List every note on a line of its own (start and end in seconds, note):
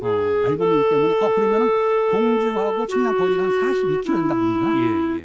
0.00 0.57 G#4
0.57 2.88 A4
2.88 4.03 F#4
4.04 5.19 E4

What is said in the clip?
어. 알몸이기 때문에 어 그러면은 공주하고 청양 거리가 한 42km 된다고 봅니다. 예, 예.